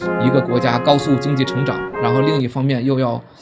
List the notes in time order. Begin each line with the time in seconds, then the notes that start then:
0.00 F3 G#3 C4 F4
0.46 C4 F4 G#4
0.96 C#3 C#4
1.43 F#3 F#4 A#4
1.92 G#3 D#4 G#4 C5